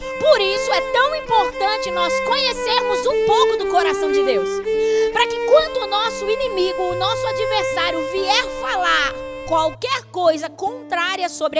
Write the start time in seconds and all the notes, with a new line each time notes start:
0.00 C5
1.26 B4
1.52 C5
2.54 B4
3.10 A4
3.60 G4
4.64 A4
5.12 A#4
5.65 C5